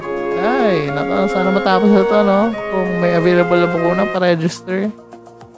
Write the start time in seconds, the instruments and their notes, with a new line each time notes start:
0.00 bassoon C#3, horn F4, viola G#4, trumpet C#5
0.84 bassoon C#4, horn G#4, viola C#5, trumpet F5
1.27 bassoon C4
1.67 bassoon A#3, horn A#4, trumpet F#5
2.50 bassoon G#3, horn G#4, trumpet D#5
2.95 viola C5
3.36 bassoon F3, trumpet F5
3.74 horn F#4, trumpet D#5